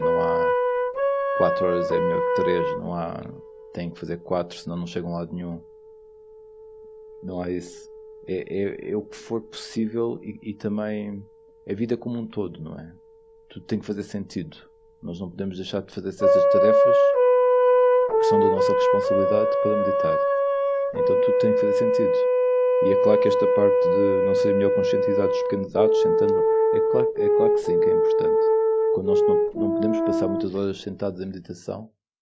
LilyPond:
\new Staff \with { instrumentName = "horn" } { \time 4/4 \tempo 4 = 63 b'4 cis''4 b'4 a'4~ | a'1~ | a'1~ | a'1~ |
a'4 cis''4 b'4 a'8 b'8 | cis''2 b'2~ | b'2. a'4~ | a'8 gis'8 a'4. gis'8 e'4 | }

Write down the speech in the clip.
Não há quatro horas é melhor que três. Não há têm que fazer quatro, senão não chegam a lado nenhum. Não há isso. É, é, é o que for possível e, e, também a vida como um todo, não é? Tudo tem que fazer sentido. Nós não podemos deixar de fazer essas tarefas que são da nossa responsabilidade para meditar. Então tudo tem que fazer sentido. E é claro que esta parte de não ser melhor conscientizado dos pequenos atos, sentando, é claro, é claro que sim, que é importante. Quando nós não, não podemos passar muitas horas sentados em meditação,